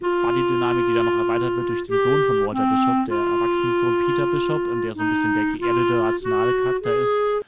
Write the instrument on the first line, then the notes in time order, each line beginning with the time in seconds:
clarinet
0.01 F4
1.88 G4
2.51 C4
3.07 F4
4.95 D#4
5.58 F4
6.21 F#4
6.80 G#4